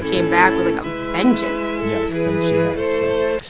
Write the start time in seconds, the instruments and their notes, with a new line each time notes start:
0.00 cello A2, viola C#4, violin E4 A4
0.80 cello G#3, viola E4, violin B4 E5
1.78 violin A4
2.09 cello E3, violin G#4 B4
2.74 cello A3, violin A4 C5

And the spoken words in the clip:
just came back with like a vengeance. Yes, and she has. So,